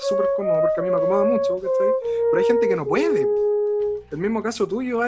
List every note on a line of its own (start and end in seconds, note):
0.00 0.39 C#5
0.39 0.78 D#5
0.78 1.58 C#5
1.63 2.01 C5
2.01 2.81 A#4
2.82 4.02 G#4